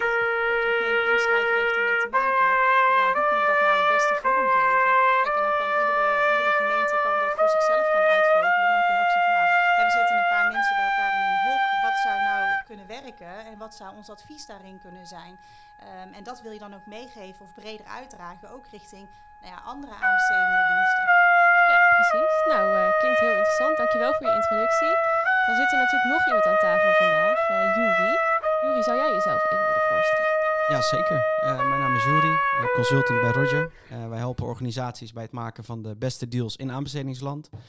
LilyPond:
\new Staff \with { instrumentName = "trumpet" } { \time 4/4 \tempo 4 = 57 ais'2 c''4 d''4 | c''4 d''2 dis''4 | f''2 g''2 | gis''1~ |
gis''2. fis''4 | f''4 dis''2 e''4 | fis''4 dis''4 e''4 dis''4~ | dis''2 cis''4 b'4 | }